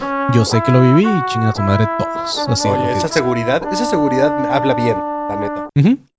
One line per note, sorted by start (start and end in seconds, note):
0.00 0.49 C#4
0.52 1.03 E4
1.03 1.55 F#4
1.57 2.34 E4
2.35 2.45 D4
2.45 2.58 C#4
2.58 3.09 D4
3.09 3.61 E4
3.63 5.69 D4